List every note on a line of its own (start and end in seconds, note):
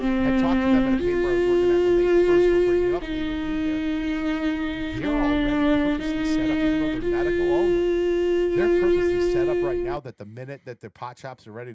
0.00 0.99 C4
0.99 2.99 F4
3.01 5.01 D#4
5.02 5.99 D4
5.99 6.99 D#4
7.02 9.97 F4